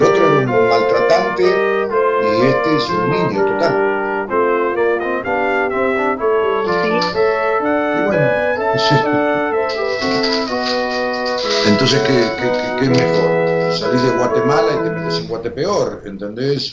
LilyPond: <<
  \new Staff \with { instrumentName = "trumpet" } { \time 4/4 \tempo 4 = 126 d''4 f''4 d''4 dis''4 | c''4 d''4 c''4 ais'4~ | ais'4 c''4 d''8 dis''8 f''4 | e''4 cis''4 d''4 e''4 |
fis''4 gis''4 a''4 fis''4 | e''2 dis''2 | e''4 fis''2 e''4~ | e''4 b'4 cis''4 b'4 | }
  \new Staff \with { instrumentName = "horn" } { \time 4/4 ais'4 c''4. ais'4. | c''4. ais'8 a'4 g'4~ | g'4 f'2 g'4~ | g'4 a'4. b'8 cis''4 |
d''2 e''4 d''4 | c''8 b'8 a'4 b'2~ | b'4 cis''4 b'8 fis'8 gis'4~ | gis'4 b'4 a'4. gis'8 | }
  \new Staff \with { instrumentName = "trombone" } { \time 4/4 g'4 f'2 g'4 | f'2~ f'8 dis'8 d'4~ | d'4 c'4 ais8 c'8 d'4 | c'8 d'8 e'4 f'8 d'8 a'4~ |
a'4 b'4 a'2~ | a'8 g'8 fis'8 e'8 fis'2 | e'2 dis'4 b4~ | b4 e'2. | }
  \new Staff \with { instrumentName = "tuba" } { \time 4/4 g4 a4 ais4 g4 | a4 ais4 f4 g4~ | g4 a4 ais4 b4 | c'4 a8 g8 f4 a4 |
d'4 cis'8 b8 cis'4 d'4 | a4 c'4 b2 | gis4 a4 b4 e4~ | e4 gis4 a4 e4 | }
>>